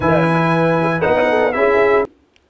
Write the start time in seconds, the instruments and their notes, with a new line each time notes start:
0.00 tuba E3, trombone E4, horn B4, trumpet G#5
1.01 tuba B3, trombone D#4, trumpet F#5
1.29 horn A4
1.52 tuba C#4, trombone E4, horn G#4, trumpet E5